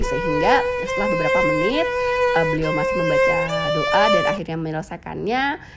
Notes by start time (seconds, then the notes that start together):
0.02 B4
0.85 C5
1.71 B4
2.63 C5
3.48 D5